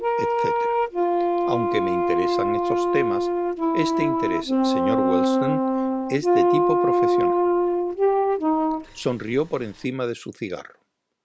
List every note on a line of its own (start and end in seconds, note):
0.00 0.88 A#4
0.89 3.54 F4
3.54 4.42 E4
4.43 6.18 C4
6.18 7.94 F4
7.94 8.38 G4
8.38 8.82 D#4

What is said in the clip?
etc. Aunque me interesan estos temas, este interés, señor Wellston, es de tipo profesional. Sonrió por encima de su cigarro.